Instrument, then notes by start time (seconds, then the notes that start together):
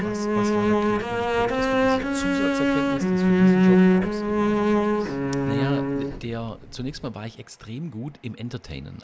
cello
0.00 G#3
1.00 A#3
1.49 C4
2.02 C#4
3.00 F#3
4.03 G#3
5.08 C#3